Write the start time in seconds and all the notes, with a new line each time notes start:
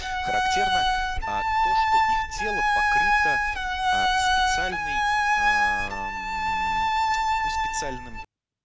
0.00 F#5
1.21 A5
2.38 G#5
3.55 F#5
4.72 G#5
5.90 A5